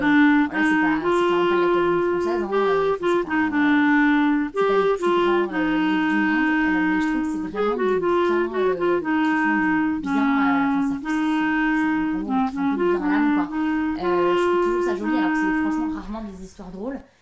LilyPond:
\new Staff \with { instrumentName = "clarinet" } { \time 4/4 \tempo 4 = 120 d'4 dis'4 f'2~ | f'4 g'4 f'8 dis'8 d'4~ | d'4 g'4 f'4 dis'4~ | dis'2. gis'8 fis'8 |
f'4 fis'8 f'8 dis'2 | cis'2 dis'2~ | dis'8 c'8 cis'8 f'8 d'4 dis'4 | f'2 dis'2 | }